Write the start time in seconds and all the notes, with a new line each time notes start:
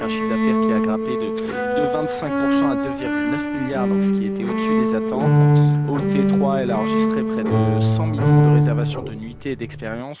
0.00 A3
1.50 B3
2.23 C#4
2.98 D4
3.72 G3
4.48 A3
5.21 D3
5.98 G3
6.72 A3
7.49 A2
8.20 D3